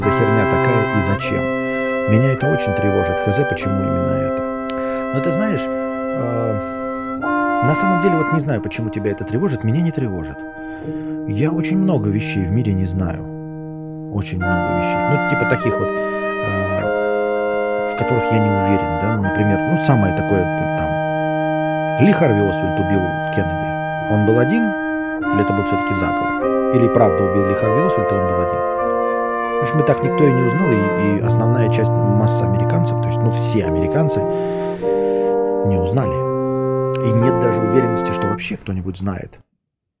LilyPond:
<<
  \new Staff \with { instrumentName = "trumpet" } { \time 4/4 \tempo 4 = 50 c''4 e''4 g''4 e''4~ | e''2 f''4 g''4~ | g''1 | f''4 dis''4 f''2 |
g''1~ | g''4 f''4 dis''2 | d''4 c''4 ais'2~ | ais'2. a'4 | }
  \new Staff \with { instrumentName = "horn" } { \time 4/4 g'4 c''4 d''4 c''4~ | c''2 ais'2~ | ais'1~ | ais'2 c''4 ais'4~ |
ais'1~ | ais'2 c''2~ | c''8 ais'4 a'8 f'2 | g'4 d'4 g'4 f'4 | }
  \new Staff \with { instrumentName = "trombone" } { \time 4/4 e'4 g'2.~ | g'2 f'4 dis'4~ | dis'1 | d'4 dis'2 d'4 |
dis'1~ | dis'4 f'4 g'4 f'4~ | f'4. dis'8 d'2 | dis'4 ais4 c'2 | }
  \new Staff \with { instrumentName = "tuba" } { \time 4/4 c4 c'4 b4 c'4~ | c'2 d'4 dis'4~ | dis'4 dis2. | f4 g4 gis4 ais4 |
dis1 | dis'4 d'4 c'8 ais8 a4 | ais4 f4 ais,2 | dis8 f8 g4 c4 f4 | }
>>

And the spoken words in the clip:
за херня такая и зачем? Меня это очень тревожит. Хз, почему именно это? Но ты знаешь, э, на самом деле вот не знаю, почему тебя это тревожит. Меня не тревожит. Я очень много вещей в мире не знаю. Очень много вещей. Ну, типа таких вот, э, в которых я не уверен. Да? Ну, например, ну, самое такое там. Ли Харви Освальд убил Кеннеди. Он был один? Или это был все-таки заговор? Или правда убил Ли Харви Освальд, и он был один? Потому что мы так никто и не узнал, и, и основная часть масса американцев, то есть, ну, все американцы не узнали. И нет даже уверенности, что вообще кто-нибудь знает.